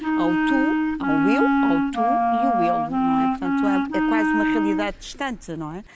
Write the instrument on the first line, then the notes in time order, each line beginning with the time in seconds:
clarinet
0.00 D#4
0.98 C#4
1.92 A#3
2.88 C4
3.39 C#4
3.89 D#4